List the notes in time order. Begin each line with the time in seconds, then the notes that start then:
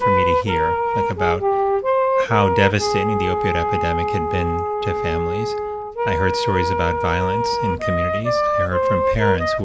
0.00 B4
0.46 A#4
1.15 G#4
1.37 G4
1.82 C5
2.28 A#4
2.77 G#4
5.95 A#4
7.78 D#5
8.22 D5
8.70 C5
9.16 A#4
9.38 D#5